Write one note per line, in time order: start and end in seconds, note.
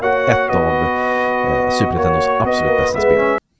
0.00 0.49 A#3
0.00 2.93 F#4
0.00 0.47 C#5
0.00 0.48 F#5
0.47 1.96 B3
0.47 1.94 B4
0.47 1.95 D#5
1.95 2.44 A#3
1.95 2.44 C#5
2.44 2.65 B3
2.44 3.38 B4
2.44 2.93 D#5
2.65 2.90 A#3
2.93 3.38 G#3
2.93 3.16 B3
2.93 3.38 E5
3.16 3.38 C#4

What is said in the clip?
Ett av eh, Super Nintendos absolut bästa spel.